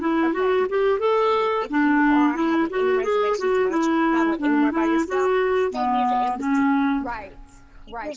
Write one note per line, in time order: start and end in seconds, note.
0.00 0.33 E4
0.33 0.66 F#4
0.69 0.99 G4
0.99 1.66 A4
1.70 2.34 D4
2.34 2.67 E4
2.69 3.02 F#4
3.02 3.36 G#4
3.38 3.69 F#4
3.69 4.37 E4
4.38 4.71 D4
4.71 5.04 E4
5.07 5.71 F#4
5.71 6.38 B3
6.38 7.05 C#4